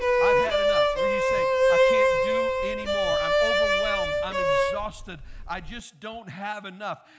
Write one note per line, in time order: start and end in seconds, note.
0.00 0.48 B4
0.50 0.95 D5
0.95 2.85 C5
2.85 4.29 D5
4.32 4.80 C#5